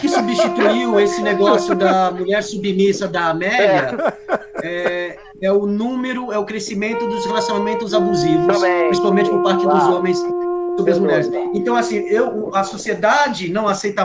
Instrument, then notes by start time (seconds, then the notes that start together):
saxophone
0.00 F4
1.95 G#4
6.88 A#4
7.86 F4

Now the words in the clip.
que substituiu esse negócio da mulher submissa da Amélia é, é o número, é o crescimento dos relacionamentos abusivos, Também. principalmente por parte claro. dos homens sobre as mulheres. Então, assim, eu, a sociedade não aceita